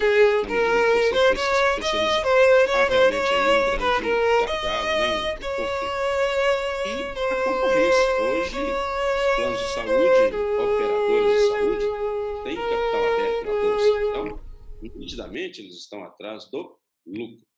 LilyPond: \new Staff \with { instrumentName = "violin" } { \time 4/4 \tempo 4 = 134 gis'4 ais'4. c''8 cis''4 | dis''4 c''4 cis''8 c''8 cis''4~ | cis''8 b'8 ais'4 dis''2 | cis''1 |
c''2. cis''4~ | cis''2 c''4 gis'4~ | gis'1 | ais'2 gis'2 | }